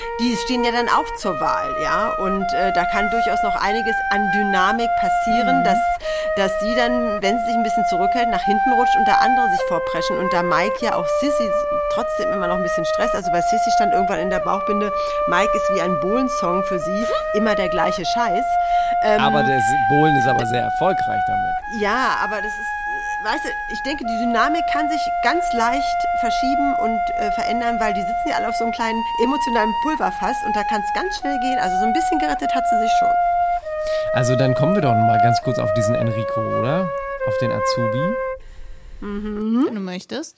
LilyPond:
\new Staff \with { instrumentName = "flute" } { \time 4/4 \tempo 4 = 50 ais'4 dis''4 f''4 g''4 | f''4 dis''4 f''4 g''4 | c''4 d''4 dis''4 f''8. dis''16 | d''2 dis''4 f''4 |
g''4 fis''4 gis''2 | f''1 | ais''4 gis''4 fis''4 f''4 | dis''4 f''8 dis''8 cis''4 c''4 | }